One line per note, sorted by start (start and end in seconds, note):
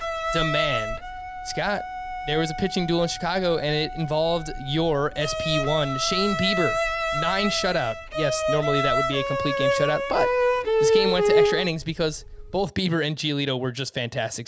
0.00 1.00 E5
1.00 5.19 F#5
5.19 5.66 D#5
5.66 8.07 E5
8.11 8.62 D#5
8.62 9.12 E5
9.13 10.13 C#5
10.13 10.64 B4
10.65 11.15 A4
11.15 11.66 G#4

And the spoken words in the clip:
demand. Scott, there was a pitching duel in Chicago and it involved your SP1, Shane Bieber. Nine shutout. Yes, normally that would be a complete game shutout, but this game went to extra innings because both Bieber and Giolito were just fantastic.